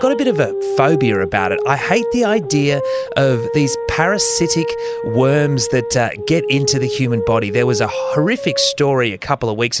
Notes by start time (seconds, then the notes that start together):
0.00 A#4
0.22 G#4
0.43 G4
1.33 G#4
1.79 A#4
2.21 G#4
2.43 G4
2.67 C5
3.07 A#4
6.15 G#4
7.03 A#4
7.45 G#4
7.89 C5
8.34 C#5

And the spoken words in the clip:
got a bit of a phobia about it. I hate the idea of these parasitic worms that uh, get into the human body. There was a horrific story a couple of weeks